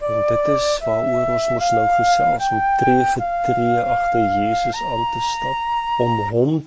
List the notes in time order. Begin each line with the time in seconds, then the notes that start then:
0.00 D5
0.80 E5
1.58 F5
2.39 G5
3.18 F5
4.73 A#5